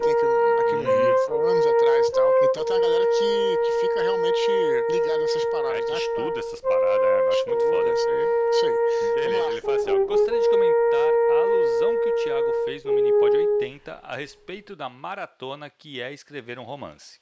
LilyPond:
\new Staff \with { instrumentName = "horn" } { \time 4/4 \tempo 4 = 140 ais'2 c''4 ais'4~ | ais'4 c''4 ais'2~ | ais'1~ | ais'2.~ ais'8 c''8~ |
c''4. ais'2~ ais'8~ | ais'2~ ais'8 gis'8 g'8 gis'8 | ais'1~ | ais'2 gis'2 | }